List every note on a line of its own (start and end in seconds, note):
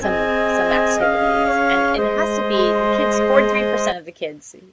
0.00 0.98 C4
0.00 3.92 G#4
0.00 1.46 D#5
0.00 0.99 G#5
0.99 1.99 C#4
0.99 1.96 F5
1.46 1.95 C#5
1.96 3.92 G#3
1.96 3.92 C5
1.96 3.92 D#5